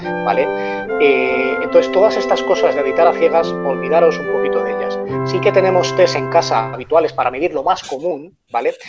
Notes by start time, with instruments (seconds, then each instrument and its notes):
0.00 tuba F3, trombone D4, horn B4, trumpet G5
0.41 tuba G3
0.85 tuba A3, trombone C4, horn A4, trumpet F5
1.29 tuba B3
1.68 tuba C4, horn G4, trumpet E5
2.11 tuba B3
2.53 tuba A3, horn A4
2.96 tuba G3
3.38 tuba F3, trumpet D5
4.22 tuba G3, trombone B3, horn G4
5.08 tuba C3, trombone E4, trumpet C5